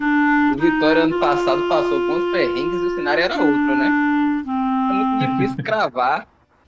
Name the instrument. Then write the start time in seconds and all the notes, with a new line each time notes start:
clarinet
0.00 D4
0.57 D#4
1.08 F4
3.34 D4
4.44 C4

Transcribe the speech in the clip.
o Vitória ano passado passou bons perrengues e o cenário era outro, né? É muito difícil cravar